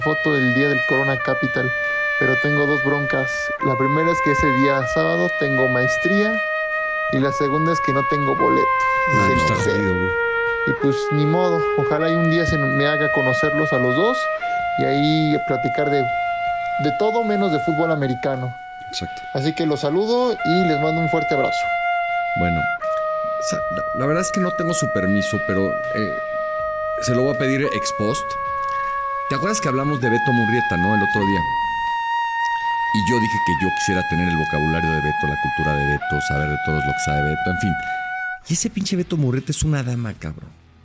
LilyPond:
\new Staff \with { instrumentName = "trumpet" } { \time 4/4 \tempo 4 = 50 dis''4 d''2 c''4 | dis''2 cis''4 c''4 | ais'4 gis'4 dis''2 | f''2. fis''4~ |
fis''4 f''2 dis''4~ | dis''2. cis''4~ | cis''4 gis''4 ais''2 | gis''2 fis''2 | }